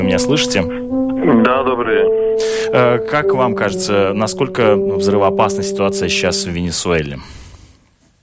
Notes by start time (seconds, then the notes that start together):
0.00 B3
0.89 C4
1.35 B3
1.83 A3
3.21 G3
3.67 F#3
4.61 G3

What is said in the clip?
вы меня слышите? Да, добрый день. Э, как вам кажется, насколько взрывоопасна ситуация сейчас в Венесуэле?